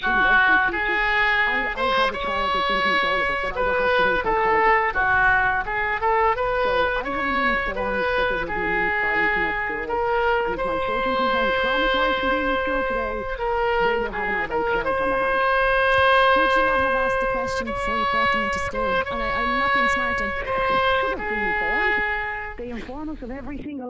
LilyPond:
\new Staff \with { instrumentName = "oboe" } { \time 4/4 \tempo 4 = 85 fis'4 gis'4. c''8 cis''4~ | cis''4 b'4 a'4 fis'4 | gis'8 a'8 b'4 cis''4 b'4 | gis'2 ais'4 c''4~ |
c''2. ais'4 | gis'8 ais'8 c''2.~ | c''4 cis''4. c''8 cis''4~ | cis''4 c''4 gis'2 | }